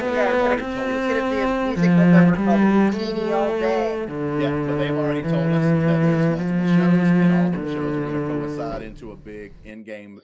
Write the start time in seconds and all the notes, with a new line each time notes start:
0.00 B3
0.60 C4
1.76 F3
2.37 G3
2.92 A3
4.08 D3
5.22 E3
6.37 F3
7.55 D3